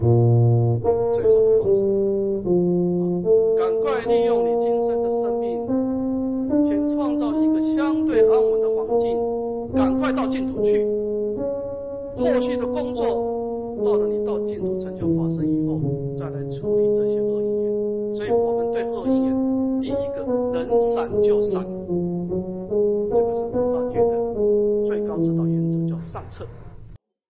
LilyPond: \new Staff \with { instrumentName = "tuba" } { \time 4/4 \tempo 4 = 74 ais,4 ais8 a8 g4 f4 | a4 ais2 c'4 | d'4 dis'4 a4 ais4 | c'4 gis4 cis'4 b4 |
ais4 gis4 fis8 e8 dis8 cis8~ | cis8 gis2 ais4 c'8~ | c'8 cis'8 b8 ais8 gis8 fis8 f8 fis8 | gis8 ais8 b8 ais8 gis4 e4 | }